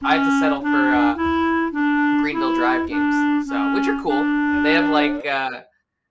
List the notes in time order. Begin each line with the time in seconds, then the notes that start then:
0.01 C#4
0.61 D4
1.14 E4
1.72 D4
2.31 E4
2.88 D4
3.45 C#4
4.06 D4